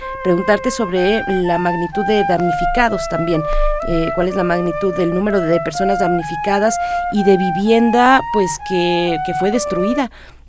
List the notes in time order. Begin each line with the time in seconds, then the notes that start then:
0.00 C5
0.94 G5
1.43 A5
1.92 G5
2.36 F5
2.85 E5
3.33 D5
3.79 E5
4.28 D5
5.24 E5
5.72 F5
6.18 G#5
6.66 F5
7.15 G5
7.64 G#5
8.08 A#5
8.59 G#5
9.06 F#5
9.53 D5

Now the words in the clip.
preguntarte sobre la magnitud de damnificados también, eh, cuál es la magnitud del número de personas damnificadas y de vivienda, pues que, que fue destruida.